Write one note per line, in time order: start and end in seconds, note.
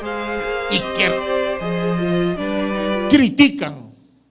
0.00 0.39 G#3
0.00 0.79 G#4
0.00 2.35 C5
0.00 0.80 F5
0.43 0.78 A#3
0.78 1.56 C4
0.78 1.60 G4
0.78 1.19 D#5
1.19 1.58 D5
1.58 2.38 F3
1.58 1.98 G#4
1.58 2.36 D#5
1.98 2.36 F4
2.36 3.14 G3
2.36 2.73 D4
2.36 3.14 B4
2.36 3.14 D5
2.73 2.92 D#4
2.93 3.13 F4